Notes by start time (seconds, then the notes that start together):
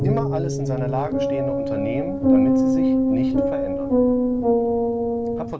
0.00 C#3
1.11 C#4
2.22 C4
3.34 C#4
3.89 B3
4.42 A#3